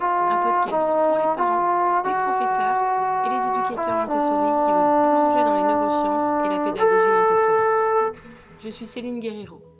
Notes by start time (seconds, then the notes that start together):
0.00 F4
0.70 D#4
1.37 F4
2.04 F#4
3.76 E4
4.07 D4
6.78 A4